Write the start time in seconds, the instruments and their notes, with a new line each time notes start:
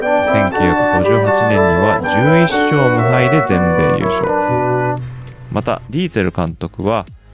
0.00 tuba B3, trombone D4, horn D5, trumpet G5
0.26 tuba C4, trombone E4
0.51 tuba D4, trombone F#4, horn A4, trumpet A5
0.75 horn D5
1.02 tuba G3, trombone G4, trumpet B5
1.26 trombone F#4, trumpet A5
1.51 tuba A3, trombone E4
1.75 horn C#5
1.99 tuba B3, trombone D4, horn B4, trumpet G5
2.24 tuba C#4, trombone E4
2.50 tuba D4, trombone F#4, horn A4, trumpet F#5
2.76 horn B4
2.98 tuba A#3, horn C#5, trumpet E5
3.49 tuba B3, horn B4, trumpet D5
3.98 tuba F#3, trombone E4, horn A#4, trumpet C#5
4.23 trombone D4, trumpet B4
4.47 tuba B2, horn F#4